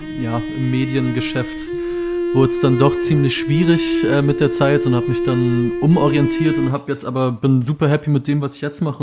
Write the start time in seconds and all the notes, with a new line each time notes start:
0.00 D#4
1.66 F4
3.36 E4
4.20 F4
5.90 E4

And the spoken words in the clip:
ja im Mediengeschäft wurde es dann doch ziemlich schwierig äh, mit der Zeit und habe mich dann umorientiert und habe jetzt aber bin super happy mit dem, was ich jetzt mache.